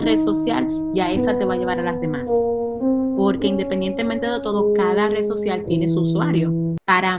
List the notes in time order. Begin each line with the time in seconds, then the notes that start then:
0.00 D#4
1.15 B3
2.26 A#3
2.80 C4
3.41 C#4
4.50 G#3
5.67 E3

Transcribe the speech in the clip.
red social, ya esa te va a llevar a las demás. Porque independientemente de todo, cada red social tiene su usuario. Para